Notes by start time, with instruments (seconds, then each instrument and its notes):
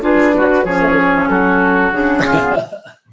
0.00 bassoon D4, clarinet F4, oboe G#4, flute B4
0.36 oboe F#4, clarinet F#4
0.64 bassoon F3, clarinet C#4, oboe G#4, flute C#5
1.28 bassoon F#3, oboe F#4, flute A4
1.91 bassoon C#3, clarinet D4, flute G#4
2.24 clarinet C#4, oboe F4
2.40 clarinet B3